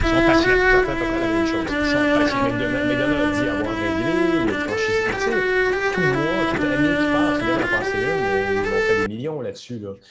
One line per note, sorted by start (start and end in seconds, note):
0.02 0.42 E4
0.42 0.83 F#4
0.83 1.67 E4
1.68 2.29 D4
2.29 2.50 C#4
2.50 3.64 D4
3.64 4.48 E4
4.50 4.68 D4
4.68 5.10 A4
5.12 5.31 G4
5.31 5.73 F#4
5.73 5.94 G4
5.94 6.14 F#4
6.14 6.55 E4
6.57 7.39 D4
7.39 7.60 E4
7.62 7.81 F4
7.81 8.65 G4
8.65 9.06 A4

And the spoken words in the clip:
Ils sont patients. Ça fait à peu près la même chose. Ils sont patients. McDonald's, a dit avoir réglé les franchises. Mais tu sais, tout mois, toute année qui passe, ils viennent d'en passer une, euh, ils ont fait des millions là-dessus.